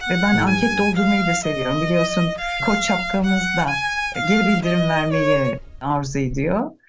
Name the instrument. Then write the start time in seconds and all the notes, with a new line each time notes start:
violin
0.00 F#5
0.46 G#5
0.95 F5
1.43 D#5
2.37 F5
3.23 F#5
3.66 G#5
4.14 F5
4.63 D#5
5.11 C#5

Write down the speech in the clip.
Ve ben hmm. anket doldurmayı da seviyorum. Biliyorsun koç şapkamız da geri bildirim vermeyi arzu ediyor.